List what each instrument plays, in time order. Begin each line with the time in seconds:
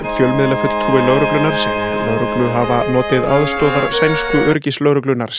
0.00 cello G#3, trombone D#4, oboe C5, violin G#5
2.60 trombone G#4, violin D#5
3.26 cello C#4, oboe C#5, violin F5
3.57 cello C4
3.90 cello A#3, trombone A#4, violin F#5